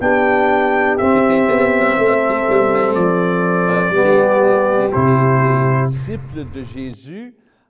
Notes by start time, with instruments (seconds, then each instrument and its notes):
0.00 tuba B3, trombone D4, horn G4, trumpet G5
0.97 trombone C4, tuba C4, trumpet E5
1.48 tuba B3
1.97 tuba A3, horn A4
2.48 tuba G3
2.94 tuba F3, trumpet D5
3.90 tuba G3, trombone B3, horn G4
4.92 tuba C3, trombone E4, trumpet C5